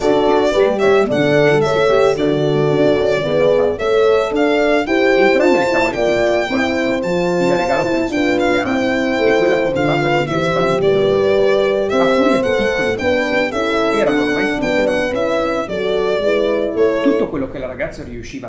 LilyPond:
<<
  \new Staff \with { instrumentName = "violin" } { \time 4/4 \tempo 4 = 111 d''4. e''8 fis''4 e''4 | d''2. e''4 | f''4 g''4 a''4 g''4~ | g''4 a''2 g''8 f''8 |
g''2 f''4 e''4 | d''2 e''4 fis''4 | g''4 e''4 fis''4 g''8 fis''8 | e''4 d''2 cis''4 | }
  \new Staff \with { instrumentName = "horn" } { \time 4/4 a'4 b'8 cis''8 d''4 cis''4 | a'2 b'4 cis''4 | d''4 c''2 d''4 | c''2. b'4 |
c''2~ c''8 b'8 c''4 | b'2 c''2 | b'4 a'2 b'4~ | b'4 a'4 b'4 a'4 | }
  \new Staff \with { instrumentName = "horn" } { \time 4/4 fis'4 g'4 a'4. g'8 | fis'2 gis'4 a'4~ | a'4 g'4 f'8 e'8 f'4 | e'4 f'4. e'8 f'4 |
e'2 f'4 g'4~ | g'2. a'4 | d'4 e'4 d'2 | e'4 fis'4 e'2 | }
  \new Staff \with { instrumentName = "tuba" } { \time 4/4 d'4 g4 d4 a4 | d4 d'8 cis'8 b4 a4 | d'4 e'4 f'4 ais4 | c'4 f4 f'8 e'8 d'4 |
c'4 a4 d4 e8 f8 | g2 c'4 b16 a8. | b4 cis'4 d'4 b4 | cis'4 fis4 gis4 a4 | }
>>